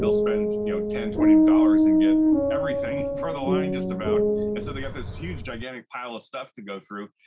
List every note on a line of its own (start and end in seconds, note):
0.00 1.15 G#3
1.17 2.31 D#4
2.31 3.46 C#4
3.46 4.03 F#3
4.04 4.62 G#3